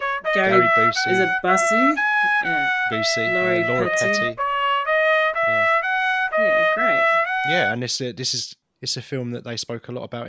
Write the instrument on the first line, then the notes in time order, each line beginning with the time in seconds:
trumpet
0.00 C#5
0.24 D#5
0.51 E5
0.94 F#5
1.47 E5
1.95 G#5
2.43 F#5
2.91 E5
3.84 D#5
4.37 C#5
4.85 D#5
5.34 E5
5.82 F#5
6.31 D#5
6.77 E5
7.25 F#5